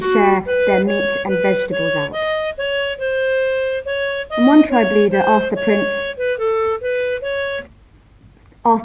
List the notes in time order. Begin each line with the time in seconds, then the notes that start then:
0.00 F#4
0.45 B4
0.86 C#5
1.27 B4
1.70 C#5
2.12 D#5
2.57 C#5
2.99 C5
3.85 C#5
4.29 D#5
4.69 C#5
5.10 C5
5.54 C#5
6.17 B4
6.38 A4
6.80 B4
7.21 C#5